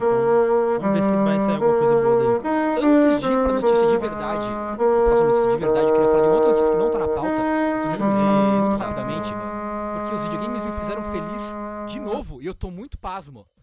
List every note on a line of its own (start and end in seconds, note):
0.00 0.80 A#3
0.81 1.59 G3
1.59 2.39 A#3
2.43 2.80 D#4
2.80 3.20 D4
3.21 3.61 C4
3.61 3.99 A#3
3.99 4.77 G#3
4.77 5.57 A#3
5.60 7.20 D#3
7.21 7.99 D#4
7.99 8.79 G3
8.80 12.20 G#3